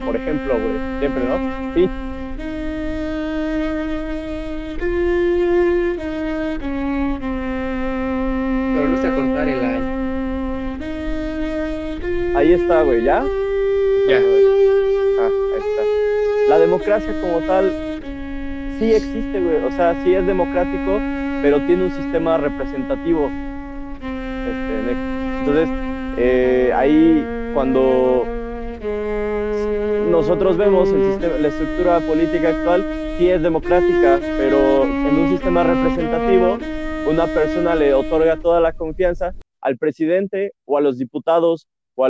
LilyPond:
\new Staff \with { instrumentName = "viola" } { \time 4/4 \tempo 4 = 50 c'2 dis'2 | f'4 dis'8 cis'8 c'2~ | c'4 dis'4 f'4 g'4~ | g'4 gis'4 dis'4 cis'4~ |
cis'1 | c'2 ais2 | gis4. g8 dis'2 | f'8 dis'8 cis'8 c'8 ais8 dis'4. | }